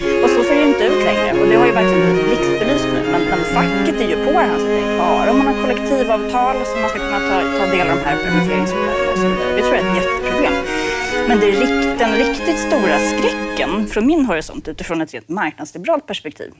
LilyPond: <<
  \new Staff \with { instrumentName = "violin" } { \time 4/4 \tempo 4 = 138 cis''2 dis''4 cis''4~ | cis''4 dis''2 f''4~ | f''4 dis''2.~ | dis''2.~ dis''8 e''8 |
fis''4 f''4. fis''4 cis''8~ | cis''4. dis''4 cis''4 dis''8 | f''8 fis''2 f''4 fis''16 g''16~ | g''8 gis''2.~ gis''8 | }
  \new Staff \with { instrumentName = "violin" } { \time 4/4 gis'4 ais'4 c''4 gis'4 | ais'2 gis'2~ | gis'1~ | gis'2. c''4 |
cis''2. b'8 ais'8 | b'8 cis''4. b'8 ais'8 cis''8 b'8~ | b'8 ais'4 gis'2 ais'8~ | ais'8 c''2.~ c''8 | }
  \new Staff \with { instrumentName = "viola" } { \time 4/4 f'4. fis'4 gis'8 f'4 | fis'4. f'8 dis'2 | cis'4 c'2.~ | c'2. gis'4~ |
gis'2~ gis'8 fis'4.~ | fis'1~ | fis'4. dis'4 cis'4.~ | cis'8 dis'2.~ dis'8 | }
  \new Staff \with { instrumentName = "cello" } { \time 4/4 cis'8 c'8 ais4 gis4 cis4 | fis8 f8 dis8 cis8 c4 cis8 dis8 | f8 g8 gis2.~ | gis1 |
cis'2 cis8 dis8 f8 fis8 | gis8 ais8 fis8 b4 fis8 ais8 b8 | cis'8 dis'8 ais8 b8 gis8 cis'4 ais8~ | ais8 gis2.~ gis8 | }
>>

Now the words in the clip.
Och så ser det inte ut längre. Och det har ju verkligen blivit blixtbelyst nu. Men, men facket är ju på här. Det är bara om man har kollektivavtal som man ska kunna ta, ta del av de här permitteringsåtgärderna och så vidare. Och det tror jag är ett jätteproblem. Men det, rikt- den riktigt stora skräcken från min horisont utifrån ett rent marknadsliberalt perspektiv,